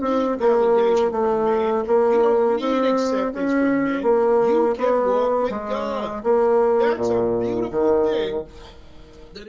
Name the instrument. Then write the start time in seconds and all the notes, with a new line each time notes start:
bassoon
0.00 C4
0.40 A#3
1.11 A3
1.87 A#3
2.59 C4
3.33 C#4
4.02 A#3
4.77 B3
5.49 G#3
6.23 A#3
6.95 A#2
7.70 D#3